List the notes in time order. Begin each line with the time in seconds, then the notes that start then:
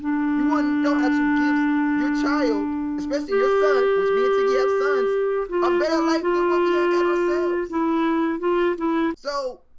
0.00 D4
3.28 G4
5.48 F4
5.86 E4
6.21 F4
7.69 E4
8.39 F4
8.76 E4